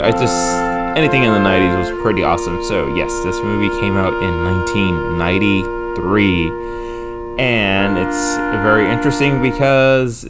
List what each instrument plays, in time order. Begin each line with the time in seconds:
0.00 bassoon F3, clarinet C4, oboe A4, flute F5
0.97 bassoon A3, clarinet F4, oboe C5
1.94 bassoon A#3, oboe A#4, flute D5
7.73 clarinet D4, oboe F4, flute A#4